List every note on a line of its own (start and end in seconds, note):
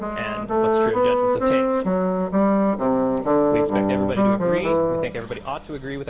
0.00 0.46 G#3
0.48 0.92 A3
0.92 1.38 B3
1.39 1.84 C4
1.84 2.30 F#3
2.31 2.77 G3
2.78 3.24 C3
3.24 3.68 D3
3.68 4.14 G2
4.15 4.38 G3
4.38 4.62 F3
4.62 5.08 E3